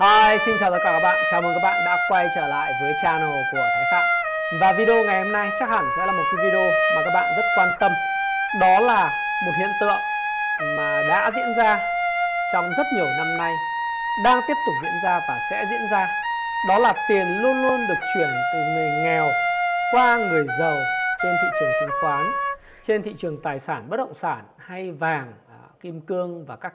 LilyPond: \new Staff \with { instrumentName = "trumpet" } { \time 4/4 \tempo 4 = 85 d''4 dis''4 f''4 g''4~ | g''4 f''4 dis''2 | cis''4 dis''4 f''4 g''4 | gis''2. dis''4 |
f''2 fis''4 ais''4~ | ais''4 gis''2 ais''4 | gis''4. fis''8 f''2~ | f''4 fis''4 f''8 dis''8 cis''4 | }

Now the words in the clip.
Hi, xin chào tất cả các bạn. Chào mừng các bạn đã quay trở lại với channel của Thái Phạm. Và video ngày hôm nay chắc hẳn sẽ là một cái video mà các bạn rất quan tâm. Đó là một hiện tượng mà đã diễn ra trong rất nhiều năm nay, đang tiếp tục diễn ra và sẽ diễn ra. Đó là tiền luôn luôn được chuyển từ người nghèo qua người giàu trên thị trường chứng khoán, trên thị trường tài sản bất động sản hay vàng, à, kim cương và các